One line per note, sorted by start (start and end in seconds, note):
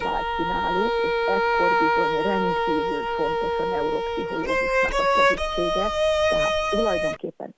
0.00 4.45 A#4
4.45 4.90 C5
4.92 5.36 C#5
5.37 7.16 D#5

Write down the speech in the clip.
vált ki náluk, és ekkor bizony rendkívül fontos a neuropszichológusnak a segítsége, tehát tulajdonképpen